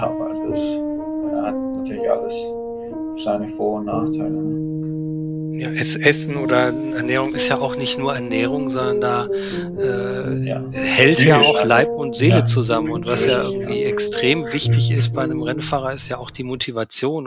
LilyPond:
\new Staff \with { instrumentName = "tuba" } { \time 4/4 \tempo 4 = 123 dis'4 d'4 dis'8 d'8 c'4 | ais2 dis'2 | dis1~ | dis4 dis'2 b4~ |
b4 c'4 gis4 g8 f8 | g4 c4 c'8 ais8 a4 | ais4 ais,4 dis8 f8 g4 | gis4 ais4 ais,4 dis4 | }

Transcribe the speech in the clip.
habe. Also es äh, hat natürlich alles seine Vor- und Nachteile. Ne? Ja, es, Essen oder Ernährung ist ja auch nicht nur Ernährung, sondern da äh, Ja. hält ja auch. Leib und Seele Ja, zusammen. Und was ja irgendwie ja. extrem wichtig ist bei einem Rennfahrer, ist ja auch die Motivation